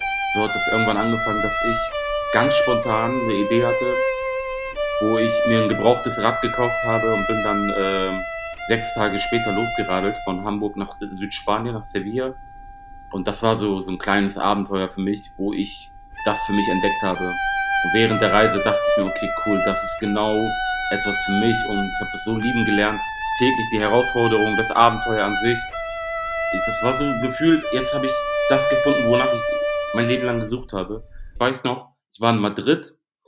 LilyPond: \new Staff \with { instrumentName = "violin" } { \time 4/4 \tempo 4 = 63 g''8 f''8 e''4 d''4 c''4~ | c''4 d''4 e''2~ | e''4 f''2 g''4~ | g''1~ |
g''4 a''4 g''4 e''8 d''8 | e''4 fis''2~ fis''8 g''8 | a''4 g''4 fis''4 e''4~ | e''4 d''2. | }